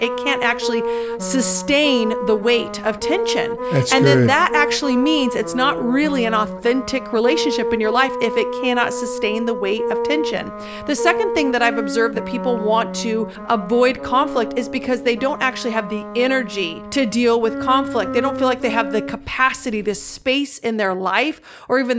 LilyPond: \new Staff \with { instrumentName = "bassoon" } { \time 4/4 \tempo 4 = 100 b4 ais4 fis4 b4 | gis4 ais4 b8 ais8 gis8 ais8 | b4 e4 fis4 gis4 | ais4 b2.~ |
b16 ais4 gis4 ais4 cis'8.~ | cis'16 fis2 gis4 cis8.~ | cis4~ cis16 gis2~ gis8.~ | gis4 cis'4 c'4 cis'4 | }